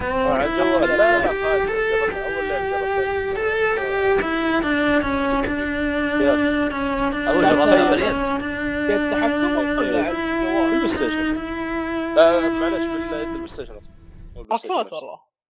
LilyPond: \new Staff \with { instrumentName = "cello" } { \time 4/4 \tempo 4 = 143 c'4 e'4 f'4 g'4 | a'4 g'2. | a'4 g'4 e'4 d'4 | cis'4 d'2. |
cis'4 d'2 cis'4 | d'1 | e'2 dis'4 e'4~ | e'1 | }